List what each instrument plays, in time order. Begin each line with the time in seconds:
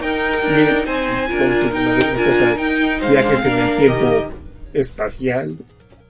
0.00 cello D#4, viola D#4, violin A#4 G5
0.42 cello D4
0.85 cello C4, violin C5 G#5
1.28 cello D4, viola F4, violin A#4
1.71 cello D#4, viola D#4, violin G5
2.16 cello D4, viola F4, violin G#5
2.56 viola D#4, cello D#4, violin G5
2.98 cello G#3, violin C5 F5
3.23 viola D4
3.34 viola C4
3.42 cello A#3, viola D4, violin A#4
3.86 cello D#3, viola G4, violin D#5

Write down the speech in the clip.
Y eh, pronto una, una cosa es viajes en el tiempo espacial